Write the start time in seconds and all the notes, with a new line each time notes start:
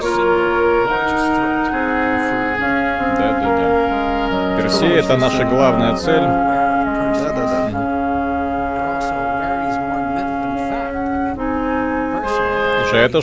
0.00 A#3 F4 A#4 C#5
0.87 D#4 F#5
1.71 C4 G#4
2.56 C#4 F5
2.98 C4
3.43 A#3 A#4
3.89 G#3
4.29 F#3 D#5
5.14 G#3 C4 G#4
5.58 F#3
6.01 F3 C#4 F5
6.44 C#3
6.84 G#3 D#5
7.30 C4
7.68 C#3 C#4 F5
10.52 C#4
10.91 F#5
11.35 C4 D#4 G#5
12.22 G#3 G#4 C5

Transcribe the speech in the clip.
single largest threat to the free world. Да-да-да. Персей это наша главная цель. Да, да, да. Слушай, а это